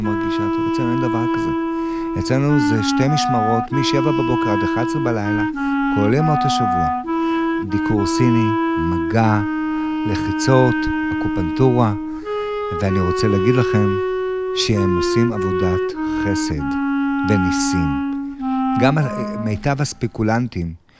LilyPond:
\new Staff \with { instrumentName = "clarinet" } { \time 4/4 \tempo 4 = 98 e'1 | d'8 cis'8 b4 e'2~ | e'8 dis'8 cis'4 b4. e'8~ | e'8 dis'8 e'2 dis'4~ |
dis'1 | gis'4 fis'2. | f'4 fis'4 dis'4 cis'4~ | cis'2 c'4 gis4 | }